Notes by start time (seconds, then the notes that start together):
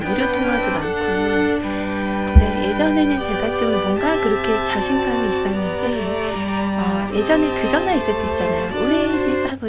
0.00 B3 D4 B4 G5
0.41 C#4
0.60 C4
0.80 D4 A4 F#5
1.61 G3 B4 G5
3.17 B3 G4 D5
3.95 C4 E5 A5
4.75 F#4 D5
5.52 B3 G4 A#5
5.94 A3
6.35 G3
7.09 C4 D#5 A5
7.90 A3 C5
8.70 D4 F#4 D5
9.11 C5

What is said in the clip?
무료 통화도 많고. 근데 예전에는 제가 좀 뭔가 그렇게 자신감이 있었는지 어, 예전에 그 전화 있을 때 있잖아요. 우리 집 하고